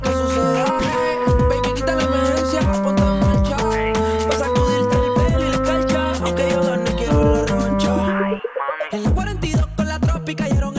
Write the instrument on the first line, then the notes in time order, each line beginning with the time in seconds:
bassoon
0.01 C4
0.89 B3
1.78 C4
2.64 G3
3.55 A3
4.42 B3
5.31 C4
6.18 F3
7.05 D3
7.48 G3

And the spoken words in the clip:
que suceda. Hey, baby, quita la emergencia, ponte en marcha. Pa' sacudirte el cayeron